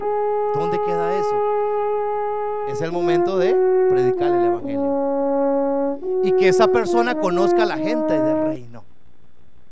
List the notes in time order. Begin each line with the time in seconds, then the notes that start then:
0.00 G#4
2.90 F4
3.31 F#4
4.16 F4
4.62 C#4
6.02 F#4
6.84 F4
7.07 D#4
7.27 F4
7.70 D#4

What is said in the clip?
¿dónde queda eso? Es el momento de predicarle el Evangelio. Y que esa persona conozca a la gente del reino.